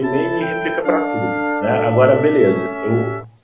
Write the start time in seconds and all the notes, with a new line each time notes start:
0.00 C#4 E4 A4 A5
0.41 G5
0.81 D4 F5
1.62 A3 E5
2.42 C#4
2.81 G4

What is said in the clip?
e-mail e replica para tudo. Né? Agora, beleza. Eu,